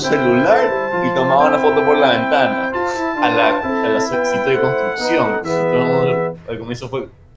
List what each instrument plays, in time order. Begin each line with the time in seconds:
0.00 tuba C4, trombone E4, horn C5, trumpet G5
0.26 tuba A#3
0.48 tuba A3, trumpet A5
0.69 tuba G3
0.91 tuba F3, trombone F4
1.38 tuba C4, trombone E4, trumpet G5
2.71 trombone F4, tuba F4, trumpet A5
2.94 trombone E4, tuba E4
3.15 tuba D4, trombone F4, horn B4
3.62 tuba C4, trombone E4, horn A4
4.09 tuba B3, horn B4, trumpet G5
4.52 tuba A3, horn C5, trumpet F#5
4.98 tuba B3, trombone D#4, horn B4
5.23 horn A4
5.41 tuba E3, trombone B3, horn G#4, trumpet E5